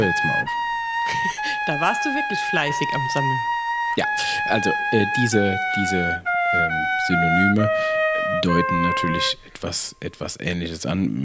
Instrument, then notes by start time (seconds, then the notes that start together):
trumpet
0.00 G#5
0.45 A#5
1.36 G#5
2.64 A#5
3.99 G#5
5.31 F#5
6.25 F5
6.69 F#5
7.11 F5
7.57 D#5
8.47 C5